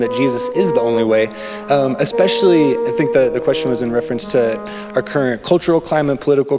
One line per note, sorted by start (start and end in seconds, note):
0.00 0.53 B3
0.53 1.05 A#3
1.05 2.10 G#3
2.10 3.15 A#3
3.18 4.21 D#3
4.21 5.26 G#3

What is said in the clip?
that Jesus is the only way? Um, especially, I think the, the question was in reference to our current cultural climate, political